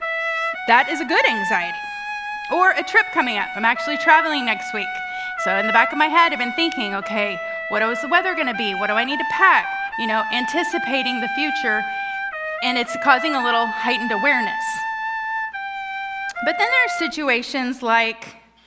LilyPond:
\new Staff \with { instrumentName = "trumpet" } { \time 4/4 \tempo 4 = 112 e''4 fis''4 a''4 gis''4~ | gis''4 fis''2 e''4 | fis''2 e''4 fis''4~ | fis''4 e''2. |
g''4 a''4 g''8 a''4. | g''2. dis''8 f''8 | e''4 a''2.~ | a''4 g''4. f''4. | }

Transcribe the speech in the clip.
That is a good anxiety. Or a trip coming up. I'm actually traveling next week. So in the back of my head, I've been thinking, okay, what is the weather going to be? What do I need to pack? You know, anticipating the future, and it's causing a little heightened awareness. But then there are situations like